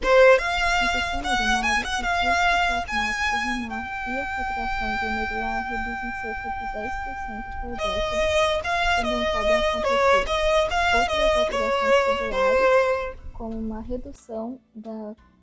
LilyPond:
\new Staff \with { instrumentName = "violin" } { \time 4/4 \tempo 4 = 146 c''4 f''2 fis''4 | gis''8 fis''8 f''2 gis''4~ | gis''4 g''2.~ | g''1~ |
g''2. dis''4~ | dis''4 f''4 dis''2 | cis''4 dis''4 f''4 dis''4 | cis''2 c''2 | }